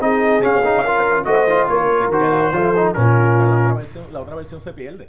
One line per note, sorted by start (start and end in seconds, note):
0.00 0.42 C4
0.00 0.41 D#4
0.00 0.83 G#4
0.00 0.43 D#5
0.41 0.62 C#4
0.41 1.25 C#4
0.41 1.24 F5
0.64 0.85 D#4
0.83 1.25 F4
0.83 1.25 A#4
1.24 1.67 A3
1.24 1.46 F#4
1.24 1.69 C5
1.24 1.66 D#5
1.49 2.12 F4
1.67 2.09 A#3
1.67 2.54 A#4
1.67 2.09 C#5
2.09 2.51 D#3
2.09 2.53 F#4
2.09 2.93 C5
2.52 2.94 F3
2.52 2.74 F4
2.52 2.96 A4
2.76 2.95 D#4
2.93 3.80 A#2
2.93 3.79 C#4
2.93 3.80 F4
2.93 3.77 A#4